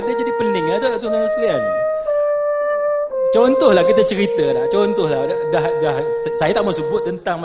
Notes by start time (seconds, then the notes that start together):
0.00 A#4
1.04 D#5
2.05 D5
3.10 C5
4.15 A#4